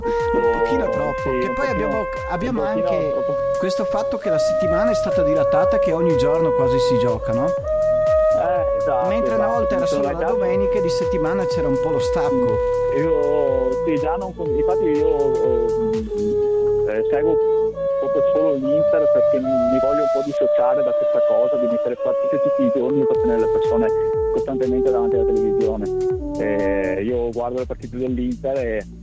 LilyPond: \new Staff \with { instrumentName = "horn" } { \time 4/4 \tempo 4 = 71 ais'4 c''2 cis''4~ | cis''4 dis''4 cis''4 b'4~ | b'8 cis''8 dis''4 cis''2 | b'1~ |
b'4 a'2 gis'4 | a'4 cis''4 d''4 e''4 | d''2 cis''4 a'4~ | a'4 g'4. fis'8 d'4 | }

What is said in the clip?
Tutto... Un pochino troppo. Sì, che poi abbiamo, abbiamo anche troppo. questo fatto che la settimana è stata dilatata, che ogni giorno quasi si gioca, no? Eh, esatto, Mentre esatto. una volta era solo la domenica e di settimana c'era un po' lo stacco. Io sì, già non infatti io eh, eh, seguo proprio solo l'Inter perché mi voglio un po' dissociare da questa cosa di mettere partite tutti i giorni per tenere le persone costantemente davanti alla televisione. Eh, io guardo le partite dell'Inter e